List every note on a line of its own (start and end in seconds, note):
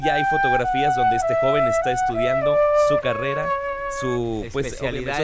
0.00 0.60 G5
0.61 1.21 F#5
1.21 1.81 E5
1.81 2.11 F#5
2.13 2.41 E5
2.41 3.01 D5
3.02 4.22 C#5